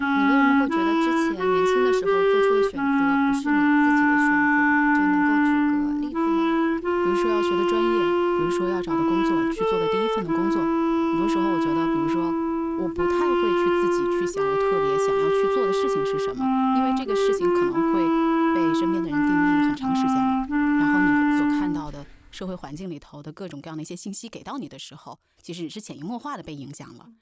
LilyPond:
\new Staff \with { instrumentName = "clarinet" } { \time 4/4 \tempo 4 = 88 cis'4 e'4 fis'4 g'4 | cis'4 d'2.~ | d'4 e'4 f'2~ | f'4 e'4 a'4 e'4~ |
e'2. f'4~ | f'4 g'2. | c'4 g'8 f'8 e'2 | d'4 c'4 d'2 | }